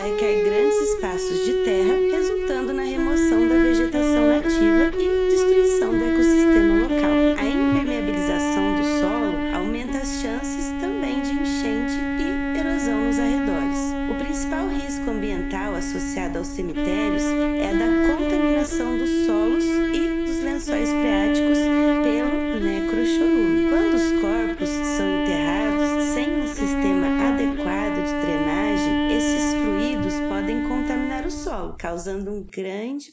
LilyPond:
\new Staff \with { instrumentName = "viola" } { \time 4/4 \tempo 4 = 61 gis'4 fis'2 e'4 | d'8 e'8 fis'4 e'4 d'8 cis'8 | d'2 cis'2~ | cis'1~ |
cis'4 d'4 e'8 d'8 e'4~ | e'4 d'2 e'4~ | e'4 d'2 cis'4 | d'1 | }